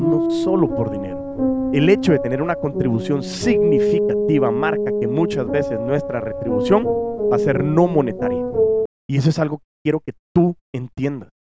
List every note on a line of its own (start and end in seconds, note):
0.00 0.68 E4
0.68 1.37 C#4
1.38 2.05 C4
2.05 2.72 C#4
2.72 3.41 F#3
3.41 5.46 G#3
5.47 6.48 C#4
6.48 6.82 B3
6.84 7.17 A#3
7.17 7.51 G#3
7.52 8.18 F#3
8.18 8.53 B3
8.53 8.85 A3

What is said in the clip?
no solo por dinero. El hecho de tener una contribución significativa marca que muchas veces nuestra retribución va a ser no monetaria. Y eso es algo que quiero que tú entiendas.